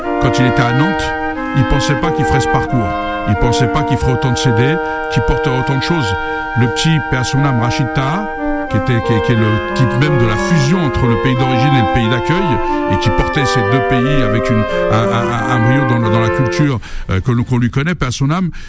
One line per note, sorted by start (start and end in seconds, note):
0.00 0.69 D4
0.00 0.67 F4
0.00 1.36 A#4
0.00 0.67 F5
0.67 1.35 D#4
0.67 3.35 D#4
0.67 1.33 G5
1.34 2.01 C4
1.34 2.02 C5
1.34 2.00 G#5
2.01 2.68 A#3
2.01 2.68 G4
2.01 2.66 G5
2.66 3.35 G#3
2.66 3.33 C5
2.66 3.99 F5
3.33 4.00 A#3
3.33 4.01 D4
3.33 8.67 A#4
3.99 7.33 D#3
3.99 9.34 D#4
3.99 9.33 G5
7.36 8.36 D#4
8.36 8.68 D4
8.67 9.01 C4
8.67 10.00 C5
9.01 9.35 A#3
9.33 9.68 G#3
9.33 11.32 F4
9.33 11.33 G#5
9.68 10.01 G3
10.00 10.34 F3
10.00 10.67 C#5
10.34 10.68 G3
10.68 11.00 G#3
10.68 12.68 C5
11.00 11.32 A#3
11.32 11.99 C4
11.32 11.99 E4
11.32 12.02 G5
12.00 13.32 F4
12.00 12.34 F4
12.00 13.34 A5
12.34 12.67 E4
12.67 13.00 D4
12.67 14.35 D5
13.02 13.35 C4
13.32 14.00 B3
13.32 14.66 G4
13.32 13.67 G5
13.67 14.01 F5
14.00 14.67 C4
14.00 14.68 D#5
14.35 15.02 C5
14.67 15.02 F3
14.67 14.99 G#4
14.67 15.34 D5
14.99 15.33 G3
14.99 15.16 G4
14.99 15.33 B4
15.18 15.34 F4
15.33 16.00 C3
15.33 16.00 D#4
15.33 16.00 G4
15.33 16.70 C5
16.00 16.68 F3
16.00 16.67 F4
16.00 16.67 A4